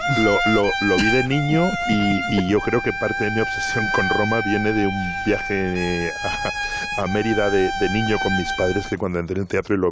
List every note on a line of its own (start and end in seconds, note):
0.00 0.63 F5
0.63 1.26 G5
1.30 2.55 F5
2.55 5.74 G5
5.75 7.02 G#5
7.05 8.95 G5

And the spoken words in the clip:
Lo, lo, lo vi de niño y, y yo creo que parte de mi obsesión con Roma viene de un viaje a, a Mérida de, de niño con mis padres, que cuando entré en teatro y lo